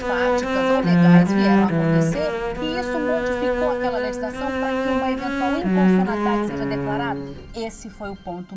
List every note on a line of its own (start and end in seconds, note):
0.00 0.43 B3
0.43 0.83 C4
0.83 1.26 F3
1.26 1.68 G3
1.69 2.12 E3
2.14 2.55 A#3
2.55 4.34 B3
4.34 5.18 C4
5.18 5.60 C#4
5.63 6.06 F#3
6.06 6.48 G#3
6.48 7.33 C#3